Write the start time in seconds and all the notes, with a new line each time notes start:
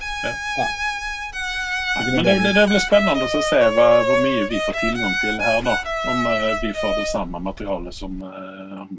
0.00 G#5
1.32 F#5
2.24 G#5
2.67 F#5
2.92 E5
3.14 D#5
3.59 C#5
4.50 D#5
4.73 E5
4.94 F#5
5.39 G#5
5.64 F#5
5.84 E5
6.73 D#5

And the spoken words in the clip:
ja. ja. Nei, men det, det, blir spennende å se hva, hvor mye vi får tilgang til her, da. Om vi får det samme materialet som uh,